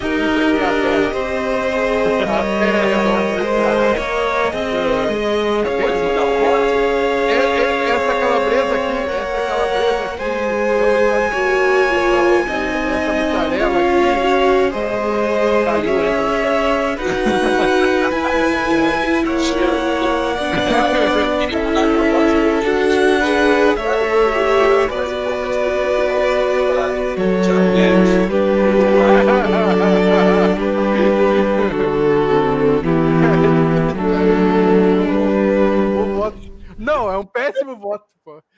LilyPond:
<<
  \new Staff \with { instrumentName = "violin" } { \time 4/4 \tempo 4 = 53 dis''1~ | dis''4 f''2. | fis''4 gis''2. | f''4 dis''4 e''4 fis''4 |
gis''4 fis''2 e''4 | fis''4 e''4 d''2 | cis''4 b'4 d''4 b'4 | a'4 g'4 a'4 b'4 | }
  \new Staff \with { instrumentName = "violin" } { \time 4/4 ais'4 c''4 cis''4 c''8 cis''8 | dis''4 cis''2.~ | cis''4 c''4 cis''4 dis''4 | cis''4 c''4 cis''4 b'4~ |
b'4 cis''4 d''4 a'4~ | a'8 b'8 cis''4 b'2 | a'4 g'4 a'4 g'4 | fis'4 e'4 d'2 | }
  \new Staff \with { instrumentName = "viola" } { \time 4/4 g'4. gis'8 ais'2 | gis'1 | ais'4 gis'4 fis'8 f'8 dis'4 | f'8 fis'8 gis'2 fis'4 |
e'2 d'4 e'4 | fis'8 gis'8 a'8 g'8 fis'2~ | fis'8 e'8 d'2.~ | d'8 c'8 b4 a4 g4 | }
  \new Staff \with { instrumentName = "cello" } { \time 4/4 dis'8 d'8 c'4 g4 gis8 ais8 | c'8 gis8 cis'2 c'4 | ais4 gis4 ais4 c'4 | cis'4 gis4 cis'4 dis'4 |
e'4 ais4 b4 cis'4 | d'4 a4 b2 | fis4 g4 fis4 g4 | d4 e4 fis4 g4 | }
>>